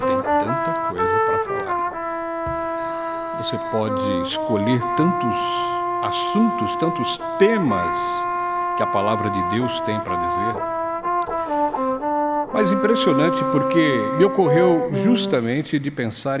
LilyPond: \new Staff \with { instrumentName = "trombone" } { \time 4/4 \tempo 4 = 125 c'8 d'8 e'4 a'4 g'8 f'8 | e'1 | c'4 dis'4 f'2~ | f'2. e'4 |
f'1 | e'4 f'4 e'4 f'8 e'8 | d'8 c'8 d'4 c'2~ | c'2 b4 g4 | }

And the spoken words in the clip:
tem tanta coisa para falar. Você pode escolher tantos assuntos, tantos temas que a palavra de Deus tem para dizer. Mas impressionante porque me ocorreu justamente de pensar